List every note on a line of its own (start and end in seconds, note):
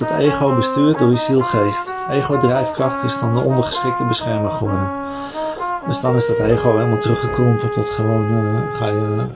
0.01 0.24 D#4
0.24 0.46 C#4
0.46 0.93 C4
0.95 1.12 C#4
1.12 1.36 D#4
1.40 1.86 F4
1.86 2.32 F#4
2.32 2.54 F4
2.54 2.77 D#4
2.79 3.48 C#4
3.48 3.71 D#4
3.74 4.19 F4
4.19 4.63 D#4
4.63 5.33 C#4
5.33 5.56 D#4
5.59 5.81 F4
5.81 6.04 C#4
6.04 6.50 A#4
6.50 9.29 G#4